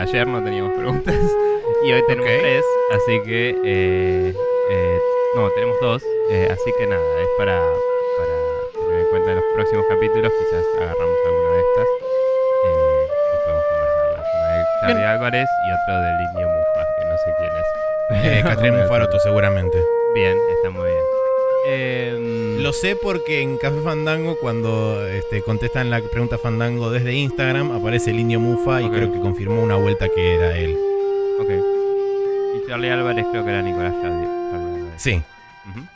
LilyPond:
\new Staff \with { instrumentName = "horn" } { \time 4/4 \tempo 4 = 55 fis'4 gis'8 ais'8 b'4 fis'4 | b'4. a'8 b'2 | a'2 b'4 c''4 | d''4 e''4 f''4 dis''4~ |
dis''4 d''4 ais'4 c''4 | ais'1~ | ais'4 f'2 ais'8 a'8 | g'2 f'2 | }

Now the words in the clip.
ayer no teníamos preguntas y hoy tenemos tres, así que eh, eh, no tenemos dos, eh, así que nada es para para tener en cuenta en los próximos capítulos quizás agarramos alguna de estas eh, y podemos conversarlas. Una de Charlie Bien. Álvarez y otro del Indio Mufa, que no sé quién es. Eh, Catrín Mufaroto, seguramente. Bien, está muy bien. Em, Lo sé porque en Café Fandango, cuando este, contestan la pregunta Fandango desde Instagram, aparece el indio Mufa y creo que confirmó una vuelta que era él. Ok. Y Charlie Álvarez creo que era Nicolás Charlie, Charlie Álvarez. Sí.